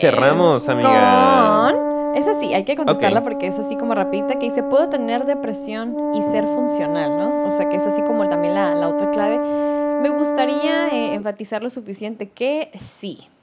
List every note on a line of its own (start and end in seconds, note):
0.00 0.54 C#4
0.55 2.68 D4
2.68 5.85 C#4
5.85 11.21 D4